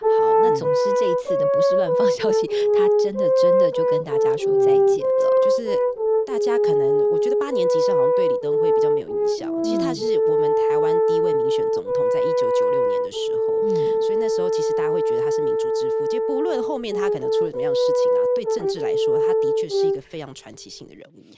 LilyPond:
\new Staff \with { instrumentName = "horn" } { \time 4/4 \tempo 4 = 96 a'4 b'4 cis''4 b'8 a'8 | gis'4 c''4 b'8 a'8 g'4 | c''4 b'8 a'8 gis'2 | b'4. a'4 gis'8 e'4 |
a'2. b'4~ | b'4 a'2.~ | a'2. gis'8 a'8 | b'4. a'16 g'16 a'4. g'8 | }